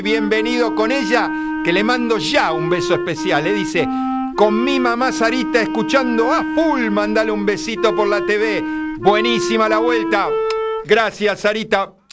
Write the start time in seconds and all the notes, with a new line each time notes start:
0.00 D4
0.31 D#4
2.46 F4
3.13 D#4
3.73 C4
4.33 F4
4.95 D#4
7.73 F4
8.35 D#4
8.99 F4
9.63 E4
10.22 A4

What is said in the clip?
bienvenido con ella, que le mando ya un beso especial. ¿eh? Dice, con mi mamá Sarita escuchando a full, mandale un besito por la TV. Buenísima la vuelta. Gracias, Sarita.